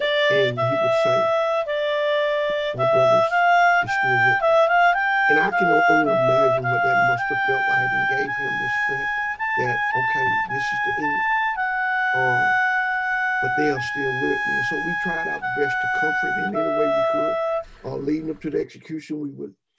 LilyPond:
\new Staff \with { instrumentName = "clarinet" } { \time 4/4 \tempo 4 = 109 d''4 e''2 d''4~ | d''4 e''4 f''4 g''4 | e''8 f''8 g''4 f''4 e''4 | f''4 g''2 gis''4~ |
gis''4 a''8 gis''8 a''4 gis''4 | a''4 fis''2.~ | fis''4 gis''2. | fis''2 e''2 | }